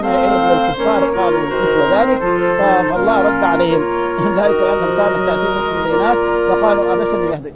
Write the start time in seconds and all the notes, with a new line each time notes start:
0.00 A3 C4 C5 F5
0.75 A#3 C#4 C#5
1.12 F4 A#4
1.46 D#3 F#4 C5
1.86 C4
2.19 F3 F4 A4
2.57 D#4
2.93 A#2 C#4 F4 A#4
3.65 A#3 F4 A#4 C#5
4.40 D#3 F#4 D#5
4.79 F3
5.16 F#3
5.53 G#3
5.88 A#3 F4 D5